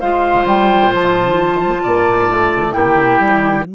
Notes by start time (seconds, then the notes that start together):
0.00 G#3 F4 C5 F5
0.45 G3 G5
0.92 F3 A5
1.83 A#3 D5
2.29 A3
2.72 A#3 E4 G4 G5
3.19 G3